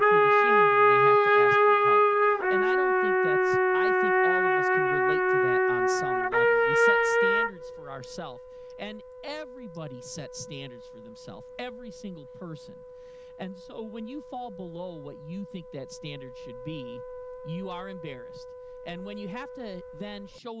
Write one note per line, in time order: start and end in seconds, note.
0.00 2.40 G#4
2.41 6.31 F#4
6.32 7.51 A#4
7.51 20.38 B4